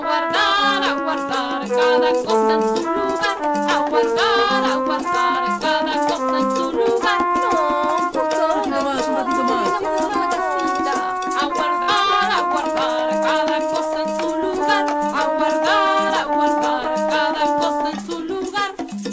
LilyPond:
\new Staff \with { instrumentName = "trombone" } { \time 4/4 \tempo 4 = 107 e'4 cis'2 b4 | a4 e'4 d'4 ais4 | c'4 f'4 dis'8 d'8 c'4 | ais8 f'2 dis'4 cis'8 |
dis'8 f'4 dis'8 f'8 fis'4.~ | fis'8 f'4 fis'8 f'8 dis'4.~ | dis'2 d'4 dis'4~ | dis'4 d'4 dis'4 d'4 | }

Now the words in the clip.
guardar, a guardar cada cosa en su lugar. A guardar, a guardar cada cosa en su lugar. No, justo ahora. ratito más, un ratito más. La casita. A guardar, a guardar cada cosa en su lugar. A guardar, a guardar cada cosa en su lugar.